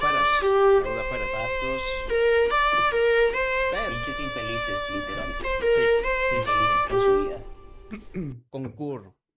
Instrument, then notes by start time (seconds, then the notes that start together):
viola
0.00 D5
0.41 G4
0.85 C5
2.09 A#4
2.50 D5
2.91 A#4
3.33 C5
3.74 D5
5.43 C5
5.61 A#4
6.03 C5
6.45 D5
6.90 G4